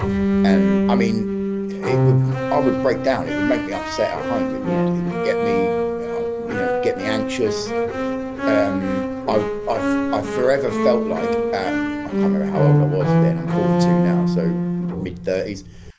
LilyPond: \new Staff \with { instrumentName = "double bass" } { \time 4/4 \tempo 4 = 129 g1 | c4 c'2 d'4 | dis'4 c'4 f4 ais4~ | ais2 b4 c'4 |
gis8 ais8 c'4 cis'4 c'4 | gis4 cis'4 gis4 a4 | ais4 d'4 g4 d4 | e4 f2. | }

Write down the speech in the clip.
and I mean it would I would break down. It would make me upset at home. It yeah. would it would get me uh, you know get me anxious um, I, I've, I forever felt like at, I can't remember how old I was then. I'm 42 now, so mid 30s.